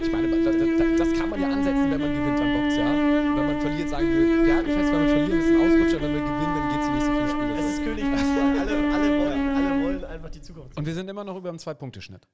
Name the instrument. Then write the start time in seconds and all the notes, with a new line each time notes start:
viola
0.00 E4
1.35 C#4
1.98 D4
3.98 E4
4.65 D4
5.30 E4
5.99 D4
7.99 C#4
8.68 D4
9.32 C#4